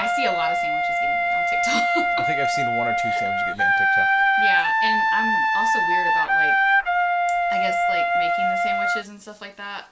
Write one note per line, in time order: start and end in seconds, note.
0.00 3.55 F5
3.58 4.63 G5
4.63 6.26 A5
6.27 6.82 G5
6.85 9.02 F5